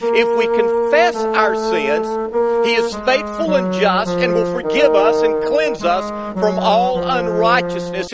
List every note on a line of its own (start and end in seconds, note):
0.00 1.13 A#3
1.13 2.28 A3
2.32 2.90 A#3
2.91 3.46 G#3
3.46 4.03 F#3
4.04 4.62 F3
4.62 5.77 D#3
5.79 6.34 G#3
6.34 6.92 F#3
6.94 8.08 F3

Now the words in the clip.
If we confess our sins, he is faithful and just and will forgive us and cleanse us from all unrighteousness.